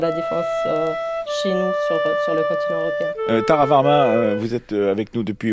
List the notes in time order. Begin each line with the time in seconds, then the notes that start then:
0.00 E5
1.25 D5
3.15 A4
3.80 B4